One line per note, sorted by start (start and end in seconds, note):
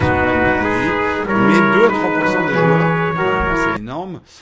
0.00 0.60 B3
0.00 1.26 D#4
0.00 0.63 F#4
0.00 1.26 B4
0.60 1.24 G#3
0.60 1.26 G#4
1.25 1.88 G3
1.25 1.89 E4
1.25 1.88 A#4
1.25 1.89 C#5
1.88 2.21 G#3
1.88 2.52 D#4
1.88 3.14 B4
1.88 2.52 B4
2.24 2.54 F#3
2.52 3.17 E3
2.52 3.13 G#4
2.52 3.77 C#5
3.13 3.77 F#3
3.13 3.45 F#4
3.13 3.77 A#4
3.46 3.77 E4